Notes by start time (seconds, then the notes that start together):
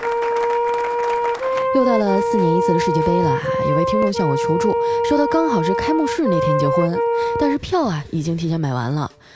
0.00 A#4
1.38 C5
2.03 A#4
3.43 C5
4.12 A#4
6.23 C5
6.89 A#4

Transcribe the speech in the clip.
又到了四年一次的世界杯了，有位听众向我求助，说他刚好是开幕式那天结婚，但是票啊已经提前买完了，